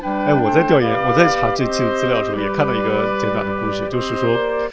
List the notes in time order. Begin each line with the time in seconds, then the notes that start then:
0.00 G3 D4 B4 G5
0.43 A3 C5
0.79 B3 G4 D5 F5
1.57 C4 C5 D#5
2.34 G3 B4 D5
3.90 C4 C5 D#5
4.30 A#3 D5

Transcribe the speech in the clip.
哎，我在调研，我在查这期的资料的时候，也看到一个简短的故事，就是说，